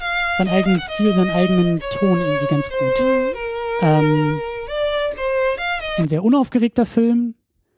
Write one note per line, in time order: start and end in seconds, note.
0.00 0.45 F5
0.45 0.65 D#5
0.65 0.76 F5
0.77 0.88 F#5
0.88 1.77 D#5
1.80 2.70 C#5
2.70 3.34 C5
3.34 4.67 A#4
4.67 5.12 D5
5.17 5.57 C5
5.57 5.80 F5
5.80 6.02 D#5